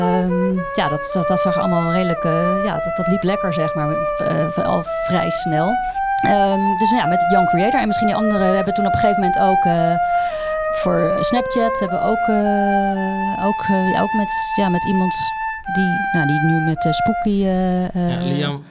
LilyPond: \new Staff \with { instrumentName = "flute" } { \time 4/4 \tempo 4 = 111 a'8 b'8 cis''4 d''4 e''4 | d''4 e''4 d''2~ | d''4 e''4 fis''4 g''4 | a''4 f''4 g''8 f''8 dis''4 |
f''4 g''4 f''4 dis''4 | d''4 c''4 f''4 g''4 | a''1~ | a''4 g''2 f''4 | }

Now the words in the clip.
ja, dat, dat, dat, zag allemaal redelijk... Uh, ja, dat, dat liep lekker, zeg maar. al vrij snel. Um, dus ja, met Young Creator en misschien die andere... We hebben toen op een gegeven moment ook voor Snapchat hebben we ook, uh, ook, uh, ook met, ja, met iemand die, nou, die nu met de Spooky... Uh, ja, Liam.